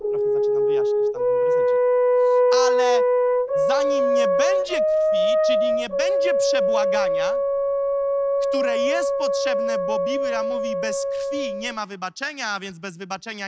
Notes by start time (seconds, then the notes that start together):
0.00 G#4
1.14 B4
3.48 C#5
4.68 D#5
5.89 C#5